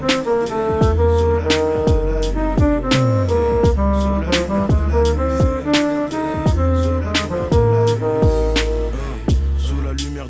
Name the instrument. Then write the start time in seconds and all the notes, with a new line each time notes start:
bassoon
0.00 C4
0.24 A#3
0.48 A3
0.96 A#3
1.41 D#3
2.34 D#4
2.58 D4
2.81 C4
3.27 A#3
3.75 G3
4.26 F3
4.47 G3
4.69 G#3
4.91 A#3
5.16 C4
5.64 D4
6.10 D#4
6.55 C4
7.04 G#3
7.29 F3
7.50 A#3
7.99 D#3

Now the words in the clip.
lumière de la lune, sous la lumière de la lune, sous la lumière de la lune, sous la lumière de la lune, sous la lumière